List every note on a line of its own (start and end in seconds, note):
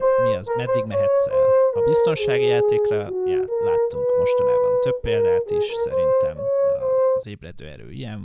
0.00 0.43 C5
0.46 0.65 A#4
0.65 0.87 C5
0.90 1.29 C#5
1.29 1.73 C5
1.73 2.16 A#4
2.16 3.03 G#4
3.07 3.48 F#4
3.48 3.91 A#4
3.91 5.00 B4
5.03 5.46 A#4
5.46 5.68 G#4
5.69 5.89 A#4
5.89 6.33 C5
6.35 6.79 C#5
6.79 7.23 C5